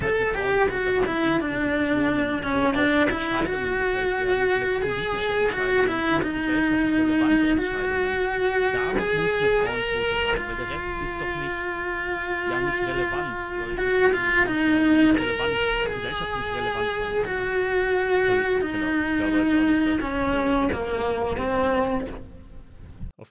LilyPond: \new Staff \with { instrumentName = "cello" } { \time 4/4 \tempo 4 = 87 a'8 g'8 fis'8 e'8 d'4. cis'8 | d'8 e'8 fis'2 gis'4 | fis'8 e'8 dis'2 fis'4~ | fis'4 gis'4 ais'4 f'4~ |
f'1 | fis'8 f'8 dis'4 ais'4 gis'4~ | gis'4 fis'2 dis'4~ | dis'4 cis'4 ais4 c'4 | }